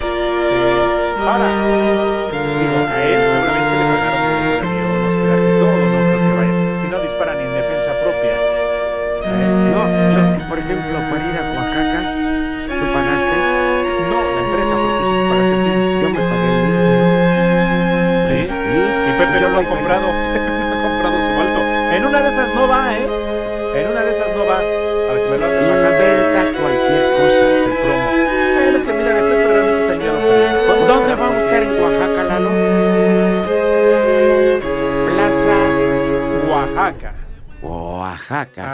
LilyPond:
<<
  \new Staff \with { instrumentName = "violin" } { \time 4/4 \tempo 4 = 52 d''4 dis''4 f''2 | c''2 d''2 | dis''4 fis''2 gis''4 | ais''2 gis''2 |
g''4 gis''2. | dis''2 e''4 fis''4 | gis''4 e''4 fis''4 e''8 dis''8~ | dis''2 cis''2 | }
  \new Staff \with { instrumentName = "violin" } { \time 4/4 ais'2~ ais'8 a'8 ais'4 | a'2 ais'2~ | ais'2. cis''4~ | cis''2 c''2 |
ais'4 c''2.~ | c''2 cis''4 b'4~ | b'4 cis''2.~ | cis''4 c''4 gis'2 | }
  \new Staff \with { instrumentName = "viola" } { \time 4/4 f'4 g'4 f'2~ | f'1 | ais4 dis'2 f'4~ | f'4 fis'4 gis'4 c'4 |
cis'4 dis'2. | gis'2. fis'4 | e'8 fis'8 gis'4 a'4 gis'4 | a'4 gis'8 fis'8 e'2 | }
  \new Staff \with { instrumentName = "cello" } { \time 4/4 ais4 g4 d8 c8 d8 dis8 | f2 ais2 | fis8 f8 dis4 dis'4 cis'8 b8 | ais8 gis8 fis4 f2 |
ais4 gis2.~ | gis2 cis'8 dis'8 e'8 dis'8 | e'8 dis'8 cis'4 a8 b8 cis'4 | fis4 gis4 cis2 | }
>>